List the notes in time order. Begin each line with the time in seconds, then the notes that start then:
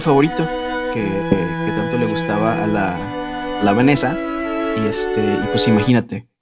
0.00 B3 D#4 B4 F#5
0.97 E3 E4 G#5
2.95 B3 D4 F#5
3.93 C#4 E4 E5
4.42 A4
4.93 D4 F#4 F#5
5.40 G#4 B4